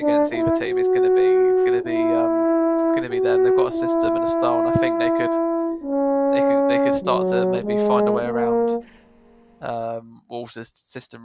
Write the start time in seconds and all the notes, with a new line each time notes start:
0.00 D4
0.32 E4
0.63 F#4
1.84 E4
3.09 F#4
3.69 E4
5.81 C#4
7.01 F#3
7.61 G#3
8.22 A#3